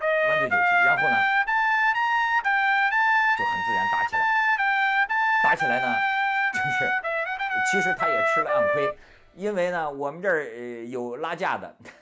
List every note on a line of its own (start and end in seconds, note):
0.00 0.48 D#5
0.50 0.97 F5
0.97 1.45 G5
1.46 1.94 A5
1.94 2.42 A#5
2.44 2.91 G5
2.91 3.37 A5
3.37 4.09 A#5
4.12 4.57 A5
4.57 5.06 G5
5.09 5.57 A5
5.58 6.53 G5
6.53 7.01 F#5
7.03 7.25 E5
7.25 7.37 F#5
7.38 7.49 G5
7.49 7.98 F#5
7.99 8.47 E5
8.47 8.96 D5